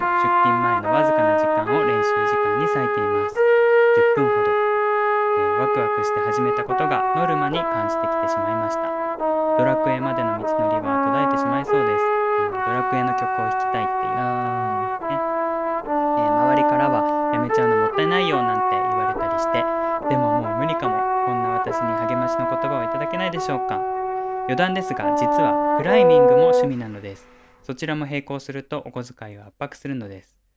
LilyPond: \new Staff \with { instrumentName = "trombone" } { \time 4/4 \tempo 4 = 72 f'4 dis'4 gis'2 | ais'4 gis'2. | fis'4 e'2 dis'4 | e'8 dis'8 cis'4 gis'4 fis'4~ |
fis'2 e'4 d'4~ | d'4 a'8 g'8 fis'4 e'4 | d'8 e'8 fis'4 e'2 | fis'2 d'4 b4 | }